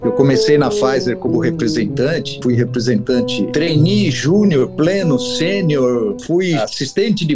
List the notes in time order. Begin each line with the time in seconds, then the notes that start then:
0.01 B3
0.31 A3
0.63 G#3
0.93 F#3
1.25 E3
1.56 D#3
1.88 C#3
2.49 B2
3.11 B3
3.74 B2
4.37 F#3
4.99 B3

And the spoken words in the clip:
Eu comecei na Pfizer como representante, fui representante trainee, júnior, pleno, sênior, fui assistente de